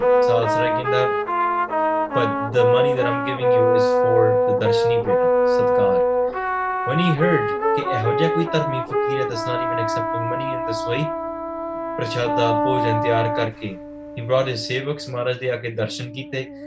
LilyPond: \new Staff \with { instrumentName = "trombone" } { \time 4/4 \tempo 4 = 142 b4 dis'4 gis'4 f'4 | dis'4 cis'4 b4 cis'4 | b2. ais4 | b2. fis'4~ |
fis'4 gis'4 a'8 fis'8 gis'4 | e'4 gis'4 e'2~ | e'1~ | e'4 d'2. | }